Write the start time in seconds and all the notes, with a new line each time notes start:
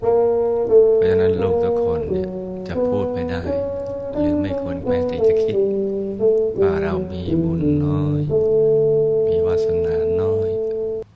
0.02 A#3
0.68 A3
1.38 A#3
2.08 F#3
2.74 B3
3.45 C#4
4.14 D4
4.47 C#4
4.85 B3
5.18 A3
5.52 G3
6.19 A3
6.56 G3
6.90 F#3
7.27 E3
7.59 D3
8.29 A3